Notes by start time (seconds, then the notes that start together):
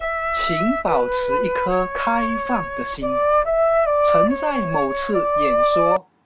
0.00 E5
0.86 B4
1.68 C#5
3.01 D5
3.44 E5
3.86 D5
4.29 C#5
5.13 D5